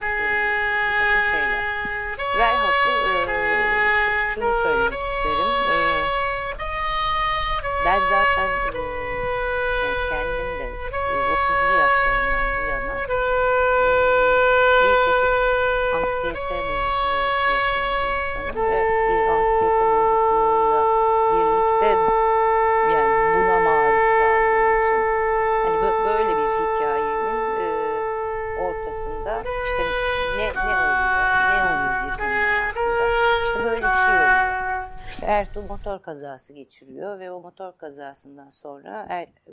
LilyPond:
\new Staff \with { instrumentName = "oboe" } { \time 4/4 \tempo 4 = 55 gis'2 cis''4 gis'4 | ais'8 cis''4. dis''4 cis''4 | b'2 cis''2 | b'2. cis''4~ |
cis''4 a'2.~ | a'1~ | a'2. b'4 | fis'4. gis'8 ais'4 fis'4 | }